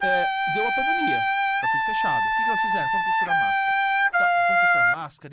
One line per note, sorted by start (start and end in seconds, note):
0.00 1.63 G5
1.63 3.27 A5
3.27 4.09 G5
4.12 4.94 F5